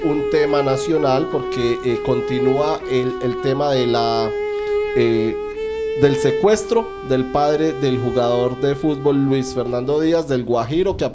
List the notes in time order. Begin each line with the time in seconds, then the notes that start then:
0.00 G#4
0.95 F#4
1.87 G#4
2.80 F#4
3.72 G#4
5.55 A4
6.48 G4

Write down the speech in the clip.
un tema nacional porque eh, continúa el, el, tema de la del secuestro del padre del jugador de fútbol Luis Fernando Díaz del Guajiro, que a